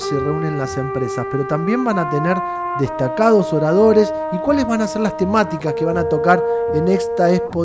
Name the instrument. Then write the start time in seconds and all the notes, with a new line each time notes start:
trombone
0.00 G4
1.90 F4
2.85 D#4
5.63 A#3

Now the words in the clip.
se reúnen las empresas, pero también van a tener destacados oradores y cuáles van a ser las temáticas que van a tocar en esta Expo